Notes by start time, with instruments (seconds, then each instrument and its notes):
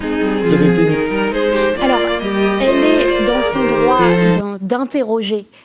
0.00 cello G#3, viola C4, violin D#4 G#4
0.20 cello G3
0.43 cello F3, violin F4
0.63 violin G#4
0.89 cello D#3, viola D#4, violin A#4
1.10 cello G3, violin A#4
1.31 cello G#3, violin G#4 C5
1.52 violin G4
1.75 cello A#3, viola A#3, violin F4 D5
2.19 cello G3, violin G4 D#5
2.63 cello A3, viola F4, violin C5
3.08 cello A#3, violin D5
3.30 viola G4, violin A#4
3.41 viola G#4
3.52 cello D#3, viola G4, violin C5
3.96 cello F3, viola F4, violin A4
4.16 viola D#4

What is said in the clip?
Joséphine? Alors, elle est dans son droit d'interroger